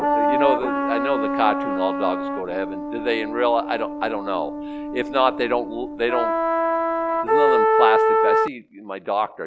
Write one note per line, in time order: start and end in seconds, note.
0.00 0.61 D4
0.63 2.44 C#4
2.44 6.07 D4
6.08 7.27 E4
7.27 8.48 A4